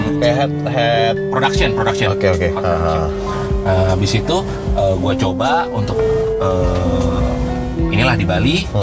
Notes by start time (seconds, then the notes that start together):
0.00 D3
0.94 G3
5.00 C4
5.45 B3
5.90 A3
6.82 B3
7.73 E3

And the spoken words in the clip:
Kayak head head. Production production. Oke oke. Ha, ha. production. Eh, habis itu gue coba untuk inilah di Bali Hmm.